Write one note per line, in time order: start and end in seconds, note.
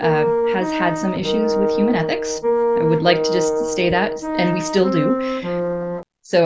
0.00 0.58 A#3
0.58 1.18 D#4
1.22 2.41 D#3
2.41 3.01 A#3
3.01 4.20 D#3
4.20 4.80 D#4
4.82 5.42 C4
5.42 6.02 F3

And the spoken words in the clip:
uh, has had some issues with human ethics i would like to just say that and we still do so